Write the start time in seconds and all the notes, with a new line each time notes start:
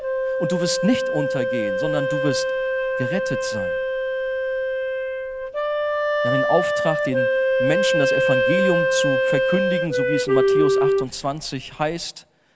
0.00 C5
5.53 D5
7.11 C5
9.89 B4
10.27 G4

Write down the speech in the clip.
Und du wirst nicht untergehen, sondern du wirst gerettet sein. Wir haben den Auftrag, den Menschen das Evangelium zu verkündigen, so wie es in Matthäus 28 heißt,